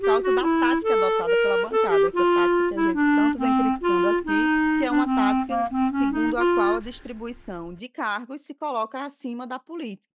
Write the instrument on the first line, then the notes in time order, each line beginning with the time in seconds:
clarinet
0.00 G4
0.21 F#4
0.40 E4
0.82 A4
1.24 A#4
1.70 A4
1.88 G4
2.13 F4
2.73 E4
2.93 D4
3.36 C4
3.81 F4
4.24 D#4
4.87 D4
5.04 C4
5.47 A#3
5.70 C4
5.90 C#4
6.11 D#4
6.37 F4